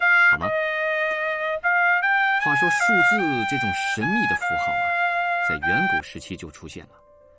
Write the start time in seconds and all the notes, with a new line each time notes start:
0.00 F5
0.41 D#5
1.62 F5
2.02 G5
2.40 G#5
2.79 F5
3.18 G5
4.00 G#5
4.41 F5
5.61 G5